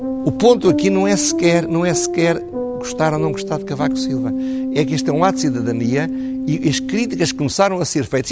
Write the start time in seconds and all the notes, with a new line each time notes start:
0.00 C4
0.66 D4
1.28 E4
1.89 F4
2.52 B3
3.15 G3
3.78 C4